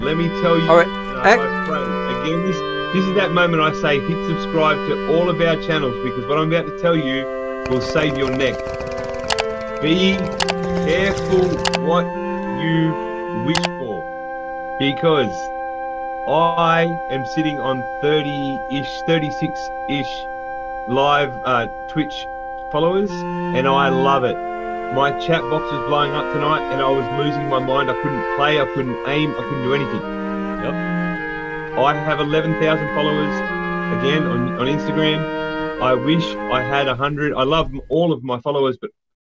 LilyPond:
<<
  \new Staff \with { instrumentName = "flute" } { \time 4/4 \tempo 4 = 52 d''1~ | d''2 e''2~ | e''4 g''4 a''2 | g''1~ |
g''1 | a''8 g''8 f''4 d''8 dis''8 f''4 | c''4 cis''4 dis''4 ais'4 | c''4 d''4 dis''4 c''4 | }
  \new Staff \with { instrumentName = "oboe" } { \time 4/4 b'4 a'8 b'8 c''4 b'4~ | b'2 c''2~ | c''1~ | c''1~ |
c''1~ | c''2 ais'2 | a'4 ais'4. gis'4 g'8 | gis'2 ais'4. gis'8 | }
  \new Staff \with { instrumentName = "clarinet" } { \time 4/4 g'4 a'4 g'8 fis'8 g'4~ | g'1 | a'4 g'4. f'16 e'16 f'4 | e'1~ |
e'1 | f'8 e'8 f'2.~ | f'2 dis'2~ | dis'4 f'4 dis'2 | }
  \new Staff \with { instrumentName = "cello" } { \time 4/4 g4 fis4 d4 g4~ | g2 c'4. b8 | a8 g8 f8 e8 f8 g8 a8 f8 | c'1~ |
c'1 | f4 a4 ais8 c'8 cis'8 dis'8 | f'4 ais8 gis8 g8 f8 dis4 | gis8 g8 f4 g8 dis8 gis4 | }
>>